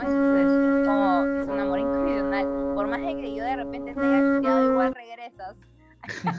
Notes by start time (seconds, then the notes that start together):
0.00 C#4
1.46 C#3
3.95 C#4
4.42 C4